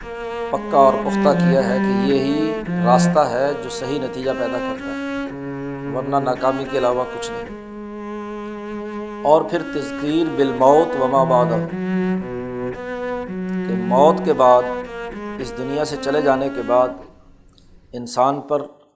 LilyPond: \new Staff \with { instrumentName = "cello" } { \time 4/4 \tempo 4 = 113 ais4 gis4 g8 f8 g4 | a4 f4 ais2 | c'4 cis'4 cis2 | cis'8 c'8 ais4 gis2~ |
gis2 cis'4 ais4 | b4 e4 fis4 b,4 | b4 fis2 b4 | ais8 gis8 ais4 c'4 cis'4 | }